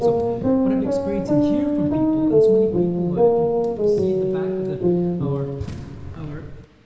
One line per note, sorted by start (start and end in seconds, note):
0.00 0.42 A#3
0.43 0.85 C4
0.85 1.27 C#4
1.27 1.90 D4
1.90 2.30 D#4
2.30 2.72 A3
2.73 3.15 F3
3.16 3.77 A#3
3.77 3.96 G#3
3.96 4.80 F#3
4.82 5.20 F3
5.20 5.61 C#3